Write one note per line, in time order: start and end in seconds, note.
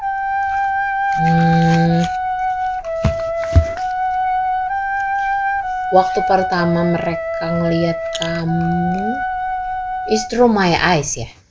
0.00 1.87 G5
1.87 2.81 F#5
2.82 3.75 E5
3.75 4.68 F#5
4.68 5.61 G5
5.61 6.55 F#5
6.56 8.43 E5
8.45 10.33 F#5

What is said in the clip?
Hmm. Waktu pertama mereka ngelihat kamu is through my eyes ya.